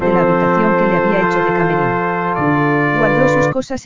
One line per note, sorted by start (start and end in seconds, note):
0.00 2.35 F3
0.00 1.17 C4
0.00 2.90 A4
0.00 2.35 C5
1.21 3.52 F4
2.35 3.52 D3
2.35 3.52 D5
2.95 3.52 B4